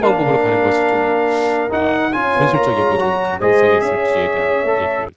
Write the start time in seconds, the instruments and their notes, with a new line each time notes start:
0.00 tuba A#3, trombone D4, horn A#4, trumpet F5
1.69 trombone D#4, tuba D#4, trumpet F#5
2.12 tuba C#4, trombone F4, horn C#5, trumpet G#5
2.35 tuba B3
2.54 tuba A#3, trumpet A#5
2.76 tuba G#3
2.95 tuba F#3, trombone F#4
3.39 tuba G#3, trombone G#4, horn C5, trumpet D#5
3.81 tuba C#4, horn C#5, trumpet E5
4.64 tuba A3, trombone A4